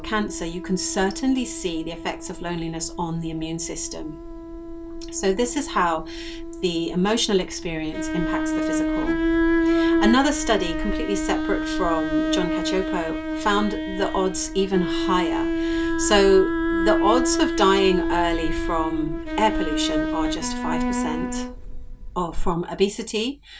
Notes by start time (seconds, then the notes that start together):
0.00 E4
7.92 D#4
9.05 E4
10.18 D#4
14.72 E4
19.25 D#4
20.39 B3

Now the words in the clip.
cancer, you can certainly see the effects of loneliness on the immune system. So, this is how the emotional experience impacts the physical. Another study, completely separate from John Cacioppo, found the odds even higher. So the odds of dying early from air pollution are just 5%, or from obesity